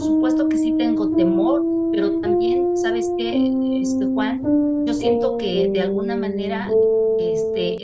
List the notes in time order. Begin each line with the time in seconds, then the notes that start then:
0.00 D#4
1.12 E4
2.23 F4
3.32 C4
4.43 D4
5.02 A#3
5.53 G3
6.67 A3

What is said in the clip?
supuesto que sí tengo temor, pero también, ¿sabes qué, este, Juan? Yo siento que de alguna manera este,